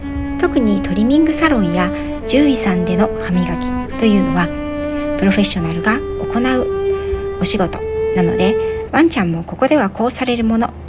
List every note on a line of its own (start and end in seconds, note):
0.00 1.11 C#4
1.11 2.21 D4
2.21 3.32 A3
3.32 3.88 B3
3.90 4.40 C4
4.40 5.52 D4
5.57 7.75 G4
7.75 8.86 A4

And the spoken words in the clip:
特にトリミングサロンや獣医さんでの歯磨きというのはプロフェッショナルが行うお仕事なのでワンちゃんもここではこうされるもの